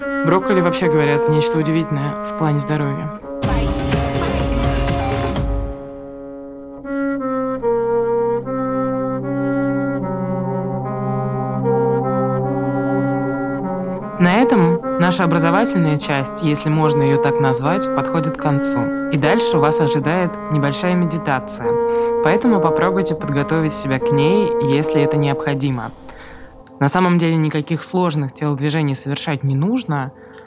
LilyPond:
\new Staff \with { instrumentName = "bassoon" } { \time 4/4 \tempo 4 = 75 cis'8 c'8 ais4 gis2 | cis1~ | cis8 cis'8 c'8 ais4 c'4 cis'8~ | cis'8 fis4 gis4 ais8 c'8 cis'8~ |
cis'4 fis8 gis8 ais8 c'8 cis'4 | gis4 ais4 c'4 cis'4 | ais4 gis2 ais4 | dis4 gis4 ais4 dis4 | }